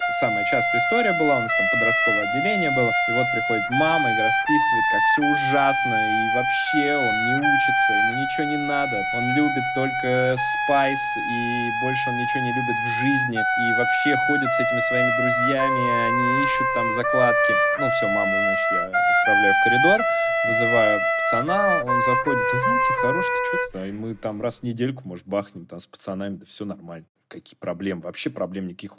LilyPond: \new Staff \with { instrumentName = "trumpet" } { \time 4/4 \tempo 4 = 81 f''2 e''4 f''4~ | f''4 g''4 a''4 g''4~ | g''4 fis''4 g''4 fis''4~ | fis''2 gis''2~ |
gis''2 fis''4. e''8~ | e''4 c''2 d''4 | e''4. f''8 g''4 e''4~ | e''4 d''8 c''8 b'8 c''8 b'4 | }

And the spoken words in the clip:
Самая частая история была, у нас там подростковое отделение было, и вот приходит мама и расписывает, как все ужасно, и вообще он не учится, ему ничего не надо, он любит только спайс, и больше он ничего не любит в жизни, и вообще ходит с этими своими друзьями, они ищут там закладки. Ну все, маму, значит, я отправляю в коридор, вызываю пацана, он заходит, да ладно тебе, хорош, ты что то и мы там раз в недельку, может, бахнем там с пацанами, да все нормально какие проблемы, вообще проблем никаких